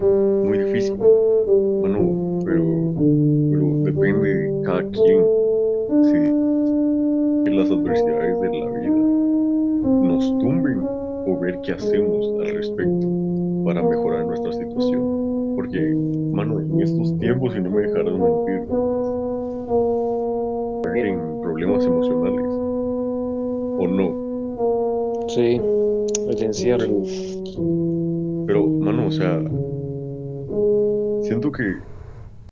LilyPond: \new Staff \with { instrumentName = "tuba" } { \time 4/4 \tempo 4 = 61 g4 a8 g8 f8 e8 d4 | g4 a4 d'2 | ais4 dis'4 c'4 cis'4 | gis4 f4 ais4 b4 |
dis4 e8 fis8 gis8 ais8 b4 | ais2 b2~ | b4 ais4 gis4 fis4 | e4 dis4 cis4 gis4 | }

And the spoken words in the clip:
muy difícil. Mano, pero, pero depende de cada quien. Si las adversidades de la vida nos tumben o ver qué hacemos al respecto para mejorar nuestra situación. Porque, mano, en estos tiempos, y no me dejarás mentir, en problemas emocionales o no. Sí, el encierro. Pero, mano, o sea, siento que